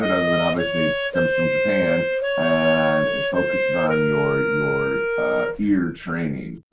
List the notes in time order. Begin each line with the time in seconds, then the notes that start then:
0.00 D#5
0.57 C#5
1.13 C5
2.22 C#5
3.33 C5
3.89 A#4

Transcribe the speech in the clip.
it, other than obviously it comes from Japan, and it focuses on your your uh, ear training.